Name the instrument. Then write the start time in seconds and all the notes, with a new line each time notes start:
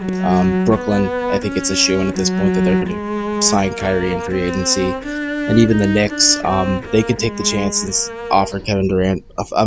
cello
0.00 F#3
0.75 B3
1.42 C#4
2.15 F#3
2.87 G#3
3.59 A#3
4.31 C4
5.03 D4
5.69 D#4
6.09 D4
6.46 C4
6.85 A#3
7.17 G#3
7.87 A#3